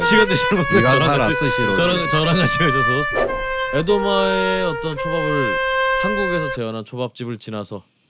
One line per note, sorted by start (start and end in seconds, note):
0.00 0.26 A#4
0.26 0.53 B4
0.55 1.10 C#5
1.12 1.93 B4
1.93 2.21 C#5
2.22 3.27 D5
3.27 3.82 C5
3.87 4.96 A#4
4.96 6.57 C5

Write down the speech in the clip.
시간 되시는 분들 네가 저랑 사라 같이 스시로. 저랑 저랑 같이 가셔서 에도마의 어떤 초밥을 한국에서 재현한 초밥집을 지나서